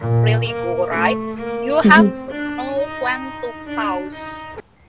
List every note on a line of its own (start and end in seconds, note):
0.01 0.46 A#2
0.46 0.91 A#3
0.93 1.37 A3
1.37 1.83 A#3
1.84 2.30 C4
2.30 2.75 D4
2.75 3.66 D#4
3.66 4.12 D4
4.12 4.58 D#4